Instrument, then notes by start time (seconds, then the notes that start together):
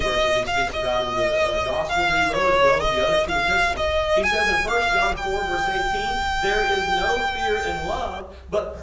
violin
0.00 D#5
0.46 F5
0.73 D#5
1.88 F5
2.33 C#5
2.80 D#5
3.28 F5
3.76 D#5
4.23 G#5
4.67 F5
5.16 G5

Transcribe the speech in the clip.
verses he speaks about in the uh, gospel that he wrote, as well as the other two epistles. He says in 1 John 4, verse 18, There is no fear in love, but